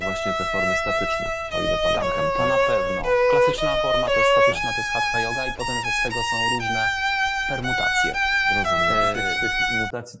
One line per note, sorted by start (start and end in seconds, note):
0.00 1.50 E5
1.50 2.01 D#5
2.01 3.03 C#5
3.03 3.54 B4
3.57 4.07 D#5
4.07 4.54 C#5
4.54 5.56 G#5
5.59 5.84 A#5
5.84 6.09 G#5
6.10 6.59 A#5
6.59 7.61 G5
7.63 8.13 F#5
8.13 8.64 G5
8.64 9.14 E5
9.14 9.90 F#5